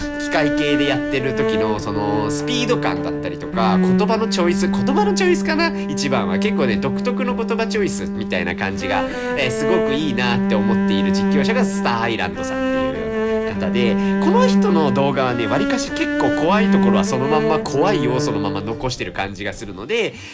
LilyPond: \new Staff \with { instrumentName = "cello" } { \time 4/4 \tempo 4 = 102 d'2 a4 d4~ | d2 fis4 g4~ | g1~ | g2. c'8 b8 |
a4 g2.~ | g4 c'4 a4 g4~ | g2 cis'4 d'4 | g4 a4 d2 | }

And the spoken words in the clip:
機械系でやってる時のそのスピード感だったりとか、言葉のチョイス、言葉のチョイスかな？一番は結構ね、独特の言葉チョイスみたいな感じが、えー、すごくいいなって思っている実況者がスターアイランドさんっていうような方で、この人の動画はね、割かし結構怖いところはそのまんま怖い要素そのまま残してる感じがするので、